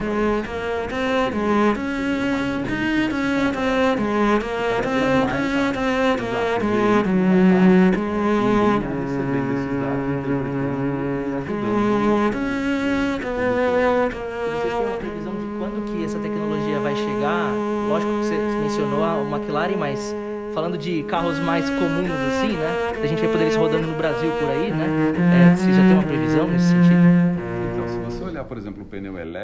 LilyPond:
\new Staff \with { instrumentName = "cello" } { \time 4/4 \tempo 4 = 68 gis8 ais8 c'8 gis8 cis'4 dis'8 cis'8 | c'8 gis8 ais8 c'8 cis'8 c'8 ais8 gis8 | fis4 gis4 cis2~ | cis4 gis4 cis'4 b4 |
ais4 gis2.~ | gis1 | cis'4 c'8 ais8 a4 ais4 | dis8 f8 fis8 dis8 f4 ais,4 | }